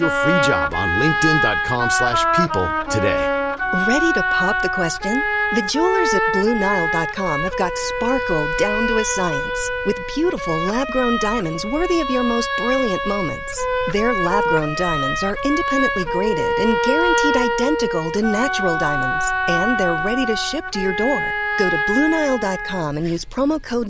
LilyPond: \new Staff \with { instrumentName = "oboe" } { \time 4/4 \tempo 4 = 84 cis'4 gis'4. fis'8 e'8 dis'8 | cis'4 fis'2 gis'4 | a'4 gis'4 cis''8 b'4.~ | b'2~ b'8 cis''8 dis''4 |
cis''2. b'8 cis''8 | ais'8 dis''4 cis''4 ais'4.~ | ais'4. fis'2~ fis'8~ | fis'4 gis'2. | }